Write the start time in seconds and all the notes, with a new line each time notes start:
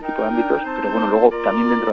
0.00 D#4 A#4 G5
0.32 D4
0.63 C4 C5 A5
1.28 A#3 F4 D5 A#5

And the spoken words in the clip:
tipo de ámbitos, pero bueno, luego también dentro